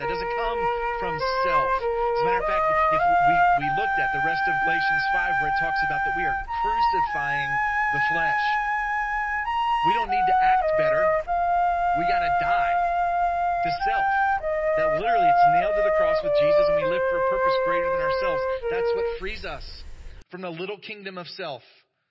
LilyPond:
\new Staff \with { instrumentName = "flute" } { \time 4/4 \tempo 4 = 100 ais'2 c''4 ais'4 | dis''4 f''4 g''2~ | g''2~ g''8. ais''4 gis''16~ | gis''2.~ gis''8. ais''16~ |
ais''8. fis''4 dis''4 f''4~ f''16~ | f''2. g''4 | dis''4 f''4 dis''4 d''4 | c''2. ais'4 | }